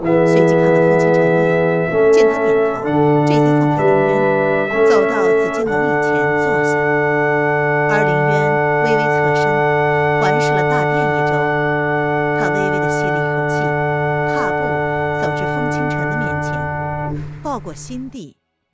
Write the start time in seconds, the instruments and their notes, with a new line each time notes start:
0.00 tuba E3, trombone B3, horn G#4, trumpet E5
1.90 tuba A3, trombone C#4, horn A4
2.82 tuba D3, trombone D4, trumpet F#5
3.76 tuba G3, horn B4, trumpet E5
4.71 tuba A3, trombone C#4, horn A4
5.64 tuba D3, trombone D4, trumpet F#5